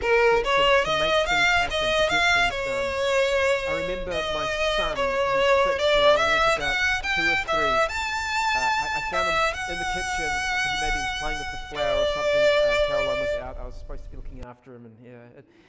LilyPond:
\new Staff \with { instrumentName = "violin" } { \time 4/4 \tempo 4 = 143 ais'4 cis''4 dis''4 f''4 | dis''4 f''4 cis''2~ | cis''4.~ cis''16 dis''2 cis''16~ | cis''4.~ cis''16 d''4 e''4 fis''16~ |
fis''8. g''4 e''4 a''4~ a''16~ | a''4.~ a''16 e''4 fis''4~ fis''16~ | fis''1 | d''1 | }